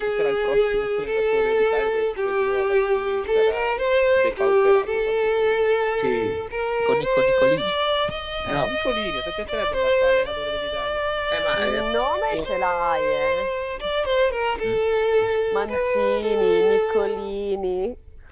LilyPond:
\new Staff \with { instrumentName = "violin" } { \time 4/4 \tempo 4 = 111 gis'2 a'2 | g'2 a'8 ais'8 c''4 | g'4 a'2. | ais'4 c''4 d''4 dis''4~ |
dis''4. d''8 c''4 d''4~ | d''2. c''4~ | c''4. d''8 c''8 ais'8 a'4~ | a'4 b'4 a'2 | }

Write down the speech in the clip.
Chi sarà il prossimo allenatore dell'Italia? Perché presumo Mancini sarà depauperato quanto prima. Sì. Con, con Nicolini. Eh, no. Nicolini, ti piacerebbe andare a fare allenatore dell'Italia? Eh, ma, eh, Il nome eh, ce l'hai, eh. Mm. Mancini, Nicolini.